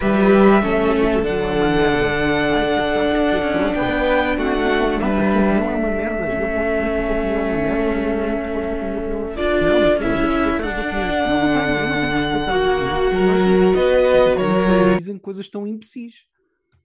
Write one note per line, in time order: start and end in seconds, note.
0.00 0.62 G3
0.00 0.62 G4
0.00 0.62 B4
0.00 1.24 E5
0.62 1.23 A3
0.62 1.23 C#4
0.62 3.75 A4
1.23 3.10 D3
1.23 6.23 D4
1.23 3.74 F#5
3.13 3.42 D4
3.42 3.73 C#4
3.74 4.37 B3
3.74 4.37 B4
3.74 4.36 G5
4.37 5.00 A3
4.37 4.99 F#4
4.37 4.99 F#5
4.99 5.62 G3
4.99 5.63 B4
4.99 9.36 E5
5.62 9.37 A3
5.62 12.48 A4
6.27 9.36 C#4
9.36 9.96 D4
9.36 9.98 F4
9.36 9.98 D5
9.96 10.58 C#4
9.96 10.62 E5
10.03 10.65 E4
10.62 11.24 D4
10.62 12.50 D4
10.62 13.74 F#5
11.26 12.48 D3
12.48 13.11 A#3
12.48 13.11 F#4
12.48 14.67 F#4
13.11 13.73 F#3
13.11 13.76 A#4
13.74 14.37 B3
13.74 14.38 B4
13.74 14.36 D#5
14.36 14.99 F#3
14.36 14.99 A#4
14.36 14.99 C#5
14.67 14.98 F4